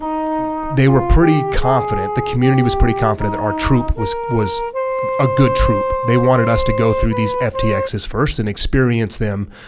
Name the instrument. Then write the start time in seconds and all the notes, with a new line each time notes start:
saxophone
0.00 D#4
0.83 F4
1.17 G4
1.58 G#4
2.37 G4
3.15 D#4
3.95 A#4
4.72 C5
7.08 B4
7.52 C5